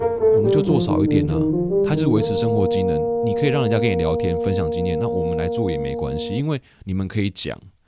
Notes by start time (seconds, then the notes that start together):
0.00 A#3
0.19 A3
0.43 G3
0.66 F3
0.86 D#3
1.06 D3
1.31 D#3
1.52 F3
1.69 G3
1.92 D#3
2.15 A#3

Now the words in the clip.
我们就做少一点啊，他就是维持生活机能。你可以让人家跟你聊天，分享经验，那我们来做也没关系，因为你们可以讲，